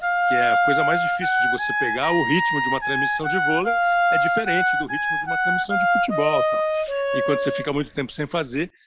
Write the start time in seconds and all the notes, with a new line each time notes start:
0.00 F5
1.20 F#5
1.57 G#5
2.01 A#5
2.80 G#5
3.22 F#5
3.63 F5
4.44 F#5
4.88 G#5
5.25 F#5
5.68 F5
6.08 D#5
6.87 C#5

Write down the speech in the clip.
que é a coisa mais difícil de você pegar o ritmo de uma transmissão de vôlei é diferente do ritmo de uma transmissão de futebol, tal. E quando você fica muito tempo sem fazer,